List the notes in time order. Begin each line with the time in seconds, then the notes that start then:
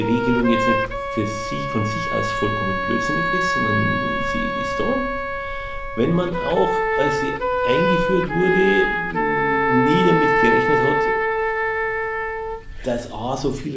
0.00 A#4
0.43 C5
0.90 C#5
6.32 B4
6.53 A4
7.40 B4
8.28 G#4
9.14 A4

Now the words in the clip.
Regelung jetzt nicht für sich, von sich aus vollkommen blödsinnig ist, sondern sie ist da. Wenn man auch, als sie eingeführt wurde, nie damit gerechnet hat, dass A, so viel